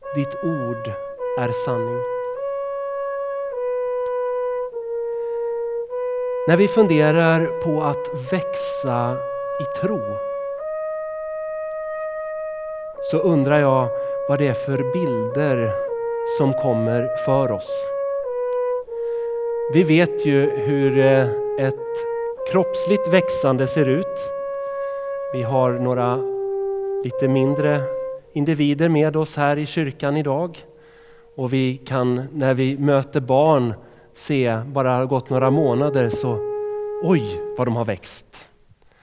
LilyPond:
\new Staff \with { instrumentName = "horn" } { \time 4/4 \tempo 4 = 51 cis''4 b'4 cis''4 b'4 | ais'4 b'2 cis''4~ | cis''4 dis''2 cis''4~ | cis''8 b'8 cis''8 ais'8 dis''4 cis''8 b'8 |
ais'4 gis'4. ais'8 c''4 | cis''2 g'4 c''4 | ais'1~ | ais'2 gis'2 | }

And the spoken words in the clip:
Ditt ord är sanning. När vi funderar på att växa i tro så undrar jag vad det är för bilder som kommer för oss. Vi vet ju hur eh, ett kroppsligt växande ser ut. Vi har några lite mindre individer med oss här i kyrkan idag. Och vi kan när vi möter barn se, bara har gått några månader, så oj vad de har växt.